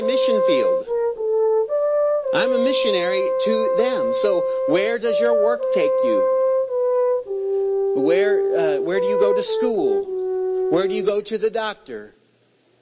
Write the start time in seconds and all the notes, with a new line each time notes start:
0.00 C5
0.87 A#4
1.16 A4
1.68 D5
2.23 C5
5.04 D5
5.59 C5
6.67 B4
7.26 G4
8.91 B4
9.46 A4
9.77 G4
10.03 F#4